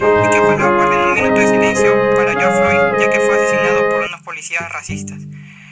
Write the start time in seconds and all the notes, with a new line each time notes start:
0.00 G#3 D#4 G#4 C5
0.57 C#4 F4 G#4
1.14 C4 D#4 G#4 D#5
1.73 G#3 G#4 C5
2.32 C#4 C#5 F5
2.90 G#3 C5 D#5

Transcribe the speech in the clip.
y que ojalá guarden un minuto de silencio para George Floyd ya que fue asesinado por unos policías racistas.